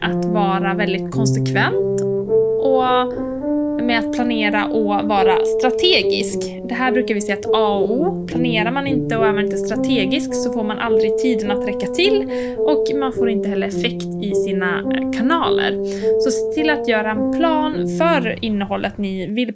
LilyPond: \new Staff \with { instrumentName = "tuba" } { \time 4/4 \tempo 4 = 105 f2 c4 g4 | a4 b8 c'8 d'2~ | d'4 a4. g8 fis4 | gis4 a8 g8 f8 e8 f8 d8 |
g4 c'4 b4 a4 | b4 c'8 b8 a4 g4 | f4 g4 c'4 g4 | a4 ais4 c'4 f4 | }